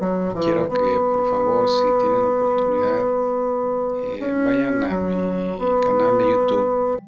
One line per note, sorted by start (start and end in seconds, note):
0.00 0.33 F#3
0.33 0.68 E3
0.68 4.17 B3
4.19 4.89 C#4
4.89 5.58 F#3
5.58 6.97 B3